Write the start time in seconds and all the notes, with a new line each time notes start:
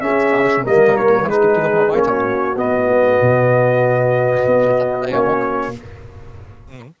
0.00 C#4 G#4 E5
0.63 G3 A#3 A#4 D#5
0.96 C#5
1.26 G#3 D#4 G#4 B4
1.91 A#3 C#4 C#5
2.09 F#4
2.56 B3 D#5
3.21 B2
4.46 B3
5.09 A#3 C#4 C#5